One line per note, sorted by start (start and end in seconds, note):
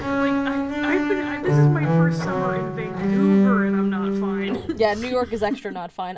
0.00 0.69 C#4
0.69 1.44 D4
1.47 1.84 D3
1.84 2.21 E3
2.24 2.99 F#3
2.99 4.49 G3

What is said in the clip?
Like I I've been I, this is my first summer in Vancouver and I'm not fine. Yeah, New York is extra not fine.